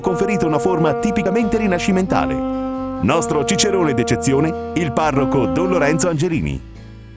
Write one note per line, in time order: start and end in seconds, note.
0.00 2.03 A#3
2.04 3.06 C4
3.06 5.09 A#3
5.09 6.11 C4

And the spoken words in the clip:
conferito una forma tipicamente rinascimentale. Nostro cicerone d'eccezione, il parroco Don Lorenzo Angelini.